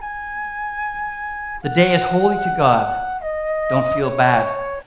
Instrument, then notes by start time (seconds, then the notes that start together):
flute
0.00 G#5
1.62 F#5
3.21 D#5
4.01 C#5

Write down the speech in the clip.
The day is holy to God. Don't feel bad.